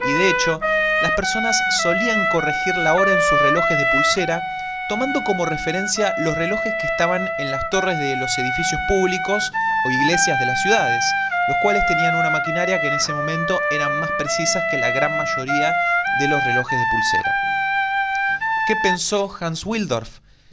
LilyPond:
\new Staff \with { instrumentName = "trumpet" } { \time 4/4 \tempo 4 = 101 b'4 dis''4 fis''4 e''4 | fis''4 d''4 e''4 fis''4~ | fis''2 e''2~ | e''4 fis''2. |
a''4 g''2 f''4~ | f''4 e''4 d''2 | e''2 f''4 g''4 | a''4 g''2 a''4 | }